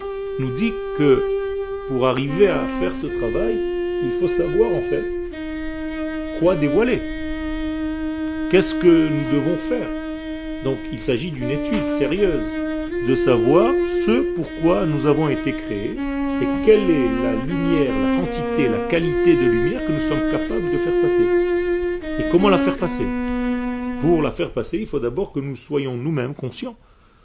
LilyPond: \new Staff \with { instrumentName = "viola" } { \time 4/4 \tempo 4 = 79 g'2. c'4 | f'2. dis'4~ | dis'8 d'8 dis'2.~ | dis'2. d'4 |
dis'4 f'2 dis'4~ | dis'4 cis'4 c'4 cis'8 c'8 | ais4 f'4 dis'4 f'4~ | f'4 dis'8 cis'8 b2 | }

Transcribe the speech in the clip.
nous dit que pour arriver à faire ce travail, il faut savoir en fait quoi dévoiler. Qu'est-ce que nous devons faire? Donc il s'agit d'une étude sérieuse de savoir ce pourquoi nous avons été créés et quelle est la lumière, la quantité, la qualité de lumière que nous sommes capables de faire passer? Et comment la faire passer? Pour la faire passer, il faut d'abord que nous soyons nous-mêmes conscients